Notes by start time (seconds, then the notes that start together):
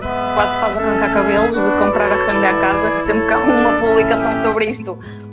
0.00 G#3 B3 B4 E5
0.77 A3 C#4 A4
1.16 G#4
1.52 B3 D4 F#4 D5
1.89 F#4 A4 C#5
2.29 E3 E4 D5
2.68 G#4
3.03 A3 A4 C#5
3.44 D4 D5
3.78 A2 C#4 E5
4.18 G4